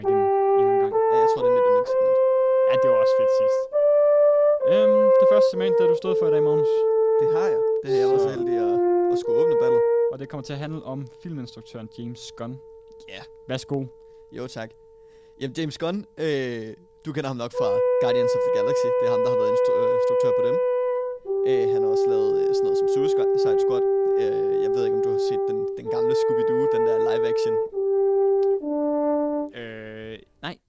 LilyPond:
\new Staff \with { instrumentName = "horn" } { \time 4/4 \tempo 4 = 65 g'4 a'8 b'8 c''2 | d''4 c''4 ais'8 a'4.~ | a'8 g'8 f'4 ais'4 a'4~ | a'1~ |
a'2. b'4~ | b'2. g'4~ | g'1 | a'2 g'4 d'4 | }